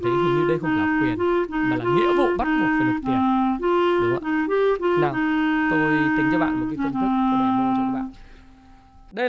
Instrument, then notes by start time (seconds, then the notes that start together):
clarinet
0.00 F4
0.59 D#4
1.16 F4
1.48 D#4
1.81 F4
2.39 D#4
3.00 C4
3.59 F4
4.20 D#4
4.47 G4
4.79 F4
5.10 D#4
6.75 C#4
6.90 C4